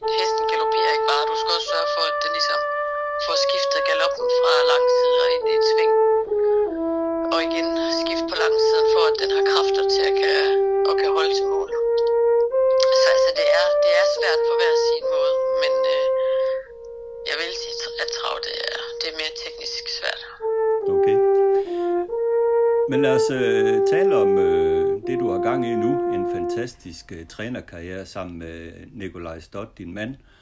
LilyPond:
\new Staff \with { instrumentName = "horn" } { \time 4/4 \tempo 4 = 72 a'2 d''2 | cis''4 b'4. a'4 gis'8 | e'2 a'4 g'4~ | g'2 ais'4 c''4 |
d''4 ais'4 c''2 | ais'1~ | ais'8 a'8 g'4 f'8 ais'4 a'8 | g'2 f'2 | }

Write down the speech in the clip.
hesten galopperer ikke bare. Du skal også sørge for, at den ligesom får skiftet galoppen fra langside og ind i et sving. Og igen skift på langsiden, for at den har kræfter til at kan, og kan holde til mål. Så altså, det er, det er svært på hver sin måde, men øh, jeg vil sige, at trav det er, det er mere teknisk svært. Okay. Men lad os øh, tale om øh, det, du har gang i nu. En fantastisk øh, trænerkarriere sammen med øh, Nikolaj Stott, din mand